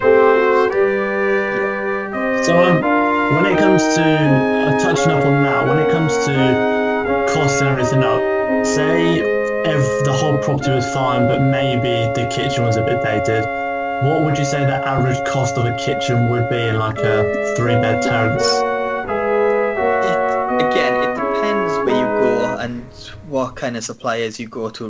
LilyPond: <<
  \new Staff \with { instrumentName = "trumpet" } { \time 4/4 \tempo 4 = 85 c''4 d''2 dis''4 | f''4 g''4 gis''4 f''4 | fis''2 f''4 dis''4~ | dis''2. f''4~ |
f''1~ | f''1 | e''4 f''4 fis''4 e''4~ | e''4 dis''4 cis''4 b'4 | }
  \new Staff \with { instrumentName = "horn" } { \time 4/4 g'8 fis'8 b'2 c''4 | ais'2 gis'2 | ais'4 gis'2 g'4 | gis'4 c''2 cis''4~ |
cis''1~ | cis''1 | d''4 cis''2 b'4 | cis''4 b'4 gis'2 | }
  \new Staff \with { instrumentName = "trombone" } { \time 4/4 c'4 g'2. | f'4 dis'2 cis'4~ | cis'4 dis'4 cis'4 dis'4~ | dis'4 gis'2.~ |
gis'1~ | gis'1~ | gis'2 fis'4 gis'4 | fis'2 e'4 dis'4 | }
  \new Staff \with { instrumentName = "tuba" } { \time 4/4 a4 g2 c'4 | d'4 dis'4 c'4 cis'4 | ais4 c'4 cis'2 | c'4 gis2 cis'4~ |
cis'1~ | cis'1 | gis4 b4 ais4 gis4 | ais4 b4 cis'4 gis4 | }
>>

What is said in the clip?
a house. Yeah. Yeah. So um, when it comes to uh, touching up on that, when it comes to cost and everything out, say ev- the whole property was fine, but maybe the kitchen was a bit dated. What would you say the average cost of a kitchen would be in like a three bed terrace? It again, it depends where you go and what kind of suppliers you go to.